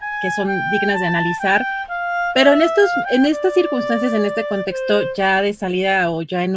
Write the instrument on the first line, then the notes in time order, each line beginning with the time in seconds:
clarinet
0.00 G#5
0.46 G5
0.92 A5
1.39 G5
1.88 F5
2.34 E5
2.80 F5
3.04 G5
3.30 D5
4.69 C5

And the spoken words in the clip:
que son dignas de analizar. Pero en, estos, en estas circunstancias, en este contexto ya de salida o ya en